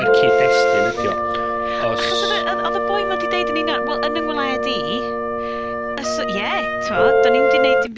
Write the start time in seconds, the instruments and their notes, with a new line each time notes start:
0.00 tuba A3, trombone F4, horn C5, trumpet F5
0.93 tuba A#3, horn A#4, trumpet D5
6.02 trumpet D#5
6.93 tuba A3, horn C5, trumpet F5